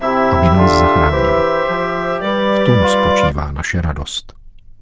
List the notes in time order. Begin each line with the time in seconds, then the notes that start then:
0.00 C3 E4 G4 E5
0.55 D3 F4
1.09 E3 G4 C5
1.68 F3
2.20 G3 B4 D5
2.81 F4